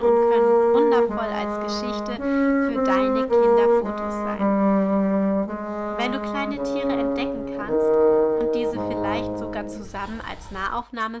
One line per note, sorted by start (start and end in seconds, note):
0.00 1.08 A#3
1.08 2.17 G#3
2.17 2.72 C#4
2.73 3.28 C4
3.28 3.82 A#3
3.82 4.37 G#3
4.37 5.46 G3
5.46 6.54 G#3
6.54 7.63 C#3
7.67 8.73 D#3
8.73 9.82 G#2